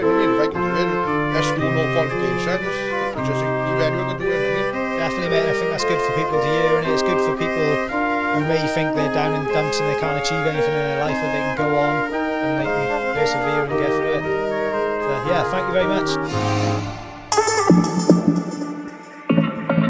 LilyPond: <<
  \new Staff \with { instrumentName = "trumpet" } { \time 4/4 \tempo 4 = 114 a'4 c''4 d''4 dis''4 | d''2 c''2 | d''4 dis''2. | d''4 c''4 dis''4 f''4 |
g''4 gis''2 f''4 | g''4 gis''4 f''4 g''4 | f''2 dis''4. cis''8 | c''4 ais'2 gis'4 | }
  \new Staff \with { instrumentName = "viola" } { \time 4/4 e'4 a'4. b'8 c''4~ | c''4 b'4 g'2 | b'4 c''4 ais'4 c''4 | ais'4 g'4 c''4 ais'4~ |
ais'4 gis'4 c''4 cis''4~ | cis''4 c''4 ais'2 | c''4 ais'8 gis'8 g'4 ais'4~ | ais'8 gis'4. g'4 dis'4 | }
  \new Staff \with { instrumentName = "trombone" } { \time 4/4 c'4 f'2 g'4 | gis'4 g'8 f'8 dis'2 | g'2. f'4~ | f'4 dis'4 g'4 f'4 |
dis'2 gis'2 | ais'4 dis'4 f'4 dis'4~ | dis'8 d'16 c'16 d'4 ais4 dis'4~ | dis'4 f'4 dis'8 cis'8 c'4 | }
  \new Staff \with { instrumentName = "tuba" } { \time 4/4 a4 f4 d4 c4 | f4 g4 c2 | g4 c'4 g4 a4 | ais4 c'2 d'4 |
dis'4 c'4 gis4 cis'4 | ais4 c'4 d'4 dis'4 | gis4 ais4 dis4 g4 | gis4 cis4 dis4 gis,4 | }
>>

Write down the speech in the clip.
You know I mean, if I can do it, left school, no qualifications. I, just believe anyone can do it. You know I mean, Definitely, mate. and I think that's good for people to hear, and it's good for people who may think they're down in the dumps and they can't achieve anything in their life that they can go on and they can persevere and get through it. yeah. So, yeah, thank you very much.